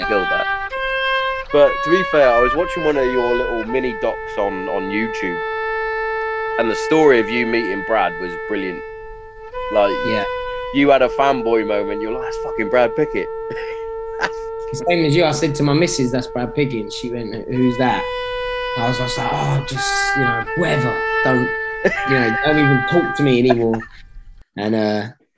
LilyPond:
\new Staff \with { instrumentName = "oboe" } { \time 4/4 \tempo 4 = 82 g'4 c''4 cis''4 d''8 c''8 | b'4 a'2.~ | a'1~ | a'4 b'2 a'4~ |
a'1~ | a'1 | b'2. g'4 | a'2 g'2 | }